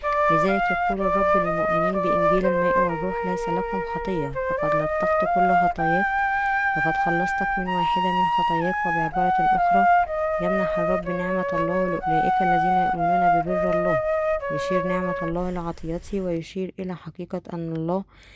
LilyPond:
\new Staff \with { instrumentName = "flute" } { \time 4/4 \tempo 4 = 125 d''4 f''4 d''4 dis''4 | d''4 c''4 ais'2~ | ais'4 c''8 d''8 dis''4 f''4 | g''1 |
ais''2 gis''4 fis''4 | f''4 dis''2 cis''4~ | cis''4 fis''2 f''4 | dis''2 cis''2 | }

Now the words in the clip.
لذلك يقول الرب للمؤمنين بإنجيل الماء والروح ليس لكم خطية. لقد لطخت كل خطاياك. لقد خلصتك من واحدة من خطاياك وبعبارة أخرى. يمنح الرب نعمة الله لأولئك الذين يؤمنون ببر الله. يشير نعمة الله لعطيته ويشير إلى حقيقة أن الله